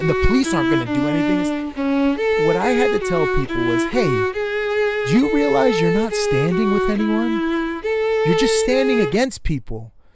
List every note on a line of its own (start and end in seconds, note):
0.00 0.43 F#4
0.44 0.86 E4
0.86 1.73 D4
1.76 2.17 C#4
2.17 2.60 A4
2.61 3.00 G#4
3.00 3.44 F#4
3.48 3.92 E4
3.93 4.33 F#4
4.33 5.20 G#4
5.21 6.08 A4
6.10 6.51 G#4
6.51 6.94 F#4
6.98 7.82 E4
7.82 8.68 A4
8.68 9.12 G#4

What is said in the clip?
And the police aren't going to do anything. It's, what I had to tell people was, hey, do you realize you're not standing with anyone? You're just standing against people.